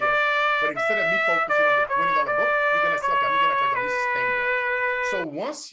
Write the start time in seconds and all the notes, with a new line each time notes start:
0.00 D5
0.75 E5
1.48 D5
1.89 C#5
2.27 D5
3.01 C#5
3.74 B4